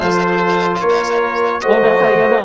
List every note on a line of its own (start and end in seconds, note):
0.00 0.79 F3
0.00 1.62 F4
0.00 0.80 A4
0.00 0.79 C5
0.80 1.63 A#3
0.80 1.61 A#4
0.80 1.60 C#5
1.60 2.42 A3
1.60 2.42 F#4
1.60 2.42 C5
1.60 2.42 D#5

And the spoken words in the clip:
Dasar dulu Jakarta udah asar Ustaz. Oh, udah Oh. saya udah